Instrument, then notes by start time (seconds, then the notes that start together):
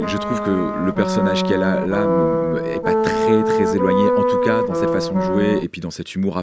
bassoon
0.00 G#3
0.95 F#3
1.89 E3
2.82 A3
3.75 B3
4.67 E3
5.13 F#3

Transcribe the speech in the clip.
que je trouve que le personnage qu'elle a là me, me- est pas très très éloigné, en tout cas dans cette façon de jouer et puis dans cet humour à